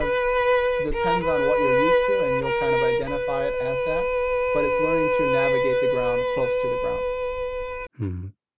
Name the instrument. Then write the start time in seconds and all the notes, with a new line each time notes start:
violin
0.00 B4
0.93 A#4
1.21 B4
2.42 A#4
3.06 B4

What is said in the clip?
of depends on what you're used to and you'll kind of identify it as that but it's learning to navigate the ground close to the ground. Hmm.